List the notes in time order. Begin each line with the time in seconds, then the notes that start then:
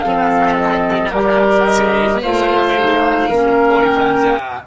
0.00 F3 C4 A4 F5
0.57 D#5
1.11 G3 G4 A#4 D5
1.65 D#5
2.21 A3 F4 C5 F5
2.77 D#4
3.29 A#3 C#4 A#4
3.84 G5